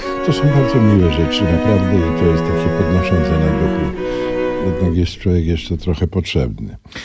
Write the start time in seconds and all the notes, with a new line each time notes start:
0.00 A#3 C#4 F#4 C#5
0.49 E4
0.99 B3 D#4 D#5
1.97 E3 G#4 C#5
2.94 F#3 A#3 F#4
3.45 E4
3.94 B2 F#3 D#4 B4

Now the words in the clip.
to są bardzo miłe rzeczy, naprawdę, i to jest takie podnoszące na duchu. Jednak jest człowiek jeszcze trochę potrzebny.